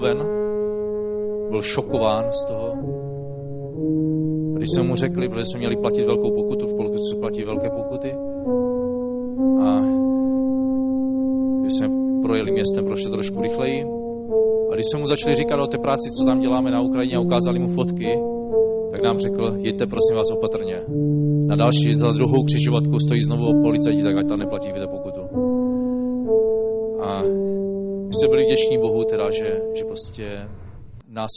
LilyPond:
\new Staff \with { instrumentName = "tuba" } { \time 4/4 \tempo 4 = 64 gis2 cis'4 cis4 | dis4 f8 fis8 gis2 | cis'4 b4 c'2~ | c'4~ c'16 g4 ais4 a8.~ |
a16 ais4 c'4 f4 ais8 a16~ | a16 g4 a4 d4.~ d16~ | d4 d'4 cis'4 b4 | a4 g4 a2 | }